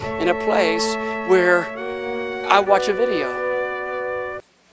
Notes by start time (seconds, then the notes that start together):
0.00 A3 A4 C#5 E5
1.75 A#3 F#4 F#5
2.64 B3 B4 D5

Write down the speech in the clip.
in a place where I watch a video